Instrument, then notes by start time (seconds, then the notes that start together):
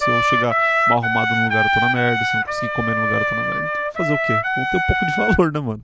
trumpet
0.00 D5
0.49 E5
1.01 F#5
1.50 G5
1.95 F#5
2.46 D5
3.95 E5
4.43 F#5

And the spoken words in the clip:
Se eu chegar mal arrumado num lugar, eu tô na merda. Se eu não conseguir comer num lugar, eu tô na merda. Então, fazer o quê? Vamos ter um pouco de valor, né, mano?